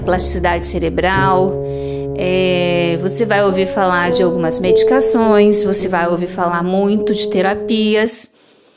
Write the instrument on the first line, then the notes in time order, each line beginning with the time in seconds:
tuba
0.00 C#2
1.15 C#3
3.46 C#4
4.05 B3
4.65 A3
5.21 G#3
5.80 F#3
6.93 G#3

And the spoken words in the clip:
plasticidade cerebral, é, você vai ouvir falar de algumas medicações, você vai ouvir falar muito de terapias